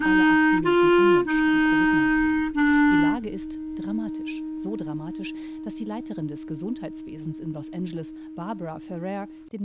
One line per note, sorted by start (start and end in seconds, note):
0.00 0.62 D#4
0.62 1.24 F4
1.24 2.51 D#4
2.54 3.16 D4
3.16 9.48 D#4